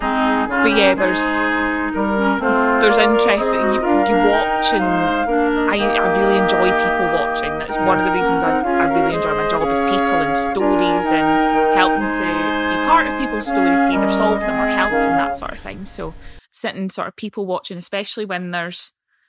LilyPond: <<
  \new Staff \with { instrumentName = "flute" } { \time 4/4 \tempo 4 = 125 gis'4. ais'8 c''2 | ais'4 c''4 d''4 dis''4 | f''4 g''4 f''4. dis''8~ | dis''1 |
g''4 fis''4 f''4 dis''4 | f''2 gis''4 g''4~ | g''4 gis''2. | f''4 dis''2 f''4 | }
  \new Staff \with { instrumentName = "oboe" } { \time 4/4 dis'4 f'8 g'8 gis'2 | ais'4 f'2 dis'4 | ais'2 c''4 ais'4 | g'1 |
ais'2 gis'8 ais'8 c''4 | cis''2 ais'2~ | ais'4 c''2. | gis'4 ais'4 gis'2 | }
  \new Staff \with { instrumentName = "clarinet" } { \time 4/4 c'4 cis'4 dis'2~ | dis'8 cis'8 c'4 ais8 ais'8 gis'8 fis'8 | f'8 d'8 dis'2 d'4 | ais1 |
dis'4 cis'8 dis'8 f'8 fis'8 gis'4~ | gis'2 f'4 dis'4~ | dis'1 | cis'2 c'4 cis'4 | }
  \new Staff \with { instrumentName = "bassoon" } { \time 4/4 gis4 cis4 gis2 | g4 a4 ais4 c'4 | d'8 ais8 dis'4 gis4 ais4 | dis1 |
dis'4 ais8 c'8 cis'4 gis4 | cis'2 d'4 dis'4 | dis4 gis2. | cis'4 g4 gis4 dis8 cis8 | }
>>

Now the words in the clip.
but yeah, there's there's interest you you watch and I, I really enjoy people watching. That's one yeah. of the reasons I, I really enjoy my job is people and stories and helping to be part of people's stories to either solve them or help and that sort of thing. So sitting sort of people watching, especially when there's